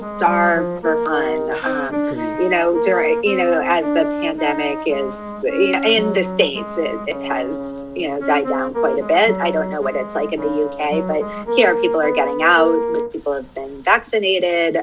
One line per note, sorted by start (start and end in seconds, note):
0.00 0.26 G#3
0.26 0.53 G3
0.53 0.80 F3
0.81 1.09 A#3
1.09 1.61 D#3
1.61 1.88 C4
1.90 2.15 D4
2.15 2.70 D#4
2.73 3.24 A#3
3.24 3.79 C4
3.80 4.35 D4
4.36 4.88 D#4
4.88 5.43 G#3
5.47 5.96 C#4
5.96 6.50 F#3
6.54 7.08 G#3
7.08 8.17 C#3
8.18 8.43 C#4
8.43 8.70 C4
8.73 8.98 A#3
8.98 9.25 G#3
9.26 9.80 F#3
9.80 10.34 G#3
10.36 10.90 C#3
10.90 11.17 F#3
11.19 11.45 G#3
11.45 12.00 A#3
12.00 12.54 B3
12.55 13.09 A#3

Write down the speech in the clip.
starved for fun. Um, you know, during you know, as the pandemic is, you know, in the states, it, it has you know died down quite a bit. I don't know what it's like in the UK, but here people are getting out. Most people have been vaccinated.